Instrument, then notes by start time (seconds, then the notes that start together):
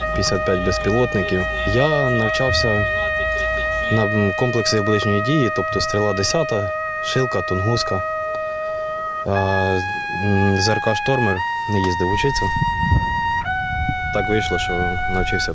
trumpet
0.00 D#5
9.33 G#5
11.36 A#5
13.44 F#5